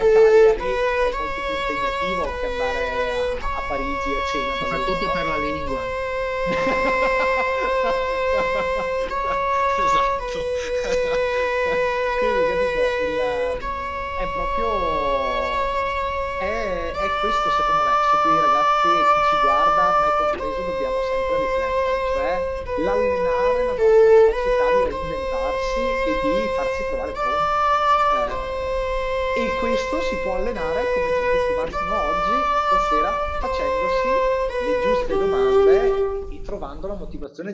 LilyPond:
\new Staff \with { instrumentName = "viola" } { \time 4/4 \tempo 4 = 53 a'8 b'8 cis''4 b'4 cis''4~ | cis''4 c''2. | cis''4 b'2. | cis''2. d''4~ |
d''2 c''2 | b'4 a'8 b'8 c''2 | d''4 c''2 b'4 | d''4. c''4 b'8 g'4 | }